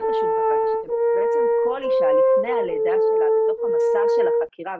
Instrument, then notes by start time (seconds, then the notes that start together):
horn
0.00 A4
0.88 A#4
1.80 C5
2.45 A#4
2.68 A4
3.58 A#4